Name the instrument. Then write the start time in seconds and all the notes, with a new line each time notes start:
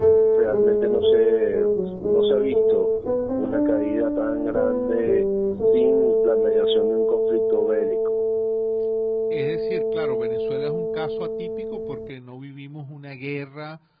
tuba
0.00 A3
0.51 G#3
1.01 A3
1.51 G#3
1.76 F#3
2.03 G#3
2.51 A3
3.05 B3
3.28 C4
3.51 D4
4.54 B3
5.06 G3
5.59 A3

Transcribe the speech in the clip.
realmente no se, no se ha visto una caída tan grande sin la mediación de un conflicto bélico. Es decir, claro, Venezuela es un caso atípico porque no vivimos una guerra